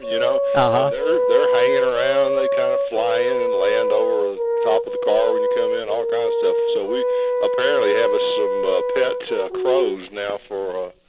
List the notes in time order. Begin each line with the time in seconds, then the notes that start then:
0.00 C#5
0.97 B4
1.92 C#5
2.93 B4
4.36 A#4
4.85 B4
5.86 A#4
6.83 B4
9.27 A#4
9.50 F#4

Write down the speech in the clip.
You know, Uh-huh. They're they're hanging around. They kind of fly in and land over the top of the car when you come in, all kind of stuff. So we apparently have us some uh, pet uh, crows now for uh,